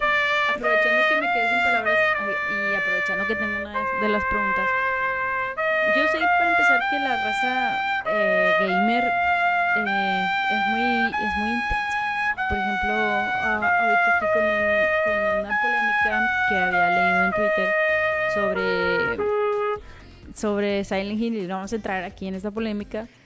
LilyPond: \new Staff \with { instrumentName = "trumpet" } { \time 4/4 \tempo 4 = 97 d''4 dis''4 f''4 dis''8 d''8~ | d''2 c''2~ | c''4 dis''4 f''4 g''4~ | g''4 dis''4 f''2 |
g''2 gis''2 | fis''2 f''4 dis''4~ | dis''4 gis''4 fis''4 f''4 | dis''2 ais'4 gis'4 | }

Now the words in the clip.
aprovechando que me quedé sin palabras y aprovechando que tengo una de las preguntas, yo sé para empezar que la raza eh, gamer eh, es, muy, es muy intensa. Por ejemplo, ah, ahorita estoy con, un, con una polémica que había leído en Twitter sobre, sobre Silent Hill y no vamos a entrar aquí en esta polémica